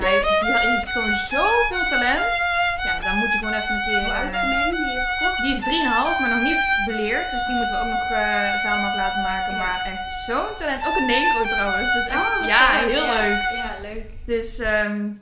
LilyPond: \new Staff \with { instrumentName = "violin" } { \time 4/4 \tempo 4 = 139 cis''8 dis''8 f''4 fis''4 gis''4 | fis''4 f''4. fis''8 gis''4 | fis''2 f''4 fis''4~ | fis''4 a''4 g''2 |
fis''1~ | fis''1~ | fis''4 a''4. g''8 fis''4 | g''2 fis''2 | }